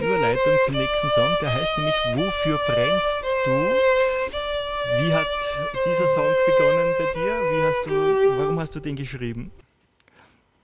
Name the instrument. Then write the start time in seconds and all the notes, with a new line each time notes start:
violin
0.00 A#4
0.34 C5
0.73 D5
1.44 D#5
2.17 D5
3.22 C5
4.32 D5
5.73 C5
7.14 B4
7.88 G4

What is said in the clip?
Überleitung zum nächsten Song, der heißt nämlich Wofür brennst du? Wie hat dieser Song begonnen bei dir? Wie hast du, warum hast du den geschrieben?